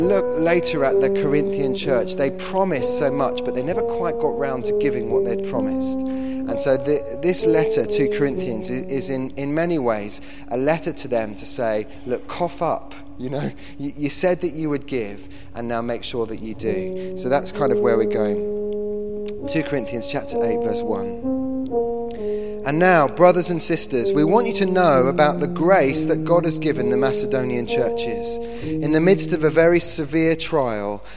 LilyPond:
\new Staff \with { instrumentName = "tuba" } { \time 4/4 \tempo 4 = 65 b4 g4 fis4 b4 | ais4 gis8 g8 c'4 cis'4 | a8 gis8 fis4 cis'2~ | cis'1~ |
cis'2 fis4 gis4~ | gis4 cis'4 ais4 c'8 ais8 | gis2 g4 f4 | dis4 gis4 ais4 dis4 | }